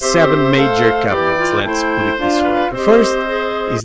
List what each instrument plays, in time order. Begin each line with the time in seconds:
0.00 bassoon C4, clarinet G4, oboe C5, flute E5
0.54 bassoon A3, clarinet A4, flute F5
1.08 bassoon E3, clarinet G4, oboe D5, flute G5
1.37 clarinet F4
1.62 bassoon A3, clarinet E4, oboe C5
2.17 bassoon D4, clarinet F4, flute F5
2.43 oboe B4
2.69 bassoon C4, clarinet G4, oboe C5, flute D#5
3.26 clarinet G#4